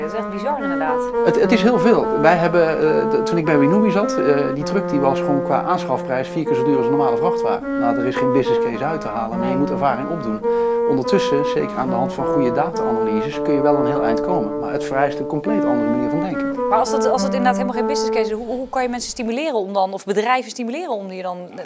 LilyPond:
\new Staff \with { instrumentName = "bassoon" } { \time 4/4 \tempo 4 = 105 gis4 cis'8 b8 ais8 fis8 b8 a8 | gis4 a4 b4 c'4 | f2.~ f16 ais8.~ | ais4~ ais16 cis'4 b8 ais8 gis8.~ |
gis16 fis4 gis4 ais4 b8.~ | b16 gis8 fis8 e4 a4 d8.~ | d2. d'4~ | d'8 cis'8 b8 a8 g4 a4 | }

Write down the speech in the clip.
Het is echt bizar inderdaad. Het, het is heel veel. Wij hebben, uh, de, toen ik bij Renewy zat, uh, die truck die was gewoon qua aanschafprijs vier keer zo duur als een normale vrachtwagen. Nou, er is geen business case uit te halen, maar nee. je moet ervaring opdoen. Ondertussen, zeker aan de hand van goede data-analyses, kun je wel een heel eind komen. Maar het vereist een compleet andere manier van denken. Maar als het, als het inderdaad helemaal geen business case is, hoe, hoe kan je mensen stimuleren om dan, of bedrijven stimuleren om, die dan,